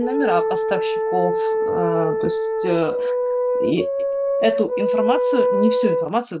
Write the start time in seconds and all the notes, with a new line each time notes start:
0.00 A4
2.82 B4
3.76 C#5
4.67 B4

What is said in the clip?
номера поставщиков. То есть и эту информацию, не всю информацию